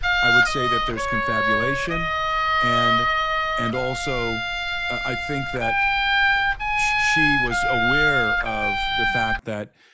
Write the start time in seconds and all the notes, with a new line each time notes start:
0.03 F5
0.45 D#5
0.95 C#5
1.89 D#5
3.72 F5
5.60 G5
6.59 G#5
7.50 F5
8.45 G5